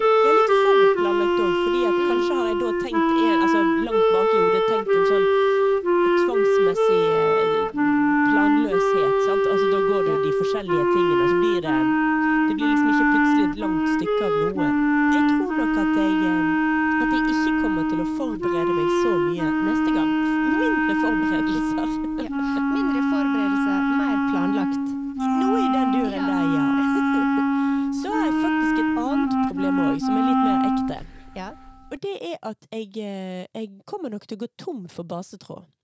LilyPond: \new Staff \with { instrumentName = "clarinet" } { \time 4/4 \tempo 4 = 62 a'8 g'8 f'2 e'4 | a'4 g'4 f'8 g'8 a'4 | d'4 g'2 f'4 | dis'4 d'4 dis'8 gis'8 d'4 |
dis'2. f'4 | dis'2. cis'4~ | cis'2 c'4 cis'4~ | cis'4 dis'4 cis'16 c'16 cis'8 c'4 | }